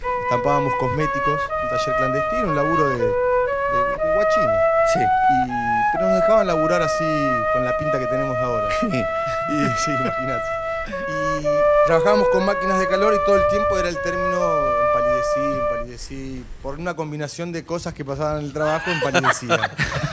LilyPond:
\new Staff \with { instrumentName = "flute" } { \time 4/4 \tempo 4 = 121 b'2 cis''4 dis''4~ | dis''4 cis''4 b'4 cis''4 | dis''4 e''4 fis''4 gis''4 | e''4 dis''2.~ |
dis''2 e''2~ | e''2 cis''4 d''4 | b'4 cis''4 d''2 | cis''4 d''2. | }